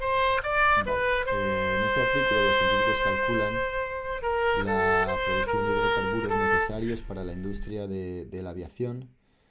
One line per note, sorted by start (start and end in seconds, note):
0.00 0.41 C5
0.43 0.84 D5
0.85 1.26 B4
1.26 4.22 C5
4.22 4.63 A#4
4.66 5.07 A4
5.07 5.46 C5
5.46 6.28 A#4
6.29 6.70 A4